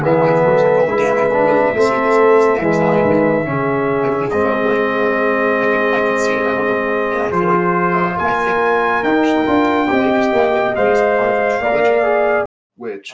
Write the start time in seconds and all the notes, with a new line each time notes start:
0.00 E3 B3 G#4 E5
0.44 F#3 A4
0.86 G#3 E4 B4
1.32 D4
1.73 A3 C4 A4
2.58 E3 G#3 B4
3.04 D#3
3.44 C#3 C#4 G#4
4.30 G#3 C4 D#5
7.31 F3 F4 C5
8.16 A#3 A#4 G#5
9.02 D#4 G5
9.46 D4 F4
9.87 C4 G4 D#5
10.32 A#3
10.75 G#3 C5 F5
11.59 A#3 A#4 D5
12.03 G#4